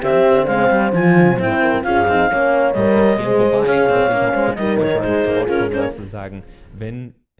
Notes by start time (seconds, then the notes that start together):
0.00 C4 G4 C5 E5
0.46 G#3 C4 F5
0.70 G3
0.92 F3 F4 G#5
1.38 C4 E4 G5
1.61 A#4
1.83 C#4 F4 G#4 F5
2.07 C4 D#4
2.29 A#3 C#4 C#5
2.72 G3 A#4 D#5
3.17 G#3 G#4 C5
3.65 C#4 C#5 F5
3.89 C4
4.10 A#3 C#4
4.32 G#3 C5
4.55 G3 D#4 A#4 D#5
4.80 D#3 C#5
5.00 G#3 G#4 C5
5.24 A#3
5.45 C#4 F4 A#4
5.72 A#3 C#4 C5
5.80 C#5